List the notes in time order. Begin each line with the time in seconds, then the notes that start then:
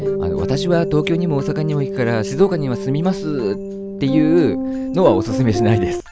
0.00 G3
4.06 C4
5.01 E4
5.28 C4
5.54 F4